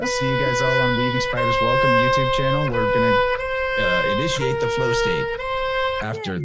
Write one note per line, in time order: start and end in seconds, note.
0.01 1.35 B4
1.35 2.70 C5
2.72 3.38 B4
3.38 4.39 C5
4.39 5.38 A#4
5.38 6.04 C5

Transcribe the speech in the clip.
You. See you guys all on Weaving Spiders Welcome YouTube channel. We're gonna uh, initiate the flow state after Yay.